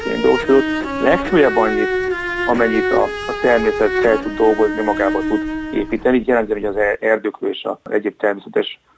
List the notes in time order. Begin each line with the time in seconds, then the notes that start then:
0.00 A#4
0.43 D#4
0.84 C#4
1.28 F#4
2.11 F4
2.58 F#4
3.00 G#4
3.84 F#4
4.05 C#4
4.23 D#4